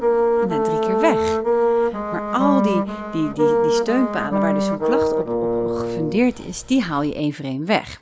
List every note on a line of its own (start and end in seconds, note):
0.00 0.48 A#3
0.48 1.43 A3
1.43 1.91 A#3
1.92 2.37 G#3
2.37 2.85 G3
2.86 3.33 G#3
3.37 3.84 A#3
3.85 4.29 G#3
4.29 4.77 G3
4.78 5.24 D#3
5.24 6.19 A#2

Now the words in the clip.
na drie keer weg. Maar al die, die, die, die steunpalen waar dus zo'n klacht op, op gefundeerd is, die haal je één voor één weg.